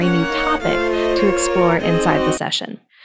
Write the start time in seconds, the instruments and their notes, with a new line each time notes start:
0.00 cello A#3, viola C#4, violin C#5 F#5
0.29 viola D#4
0.60 cello A3, viola F4, violin C5 F5
0.91 violin D#5
1.16 cello A#3, violin C#5
1.50 violin A#4
1.80 cello C4, viola D#4, violin G#4 D#5
2.09 violin F#4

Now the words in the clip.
a new topic to explore inside the session.